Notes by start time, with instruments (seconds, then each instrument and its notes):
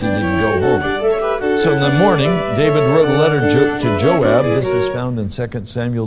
0.00 tuba B3, viola D4, violin D5, clarinet G5
0.20 viola E4, violin C#5
0.30 tuba C#4
0.44 tuba A3, viola F#4
0.60 tuba D4, violin A4, clarinet F#5
0.80 tuba G3, viola D4, violin D5
0.99 tuba A3, viola A4, clarinet E5
1.10 violin C#5
1.20 viola G4, violin B4
1.39 tuba D4, viola F#4, violin A4, clarinet F#5
1.60 tuba C#4, viola E4
1.80 tuba B3, viola D4, violin D5
2.01 tuba A3
2.20 tuba G3, viola B4, clarinet E5
2.58 tuba A3, viola A4, violin C#5
3.00 tuba D3, violin D5, clarinet F#5
3.38 viola D4, tuba D4, violin A4
3.78 tuba G#3, violin B4, clarinet E5
3.98 tuba A#3, viola C#4, violin C#5
4.21 tuba B3, viola D4, violin F#4, clarinet D5
4.42 viola E4, violin G#4
4.60 tuba F#3, viola F#4, violin A#4, clarinet C#5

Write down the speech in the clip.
He didn't go home. So in the morning, David wrote a letter to Joab. This is found in 2 Samuel,